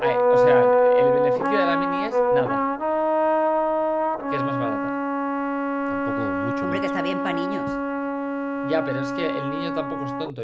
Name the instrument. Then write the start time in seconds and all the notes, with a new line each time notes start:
trombone
0.00 B3
1.41 C#4
2.10 B3
2.46 C#4
2.79 D#4
4.19 C#4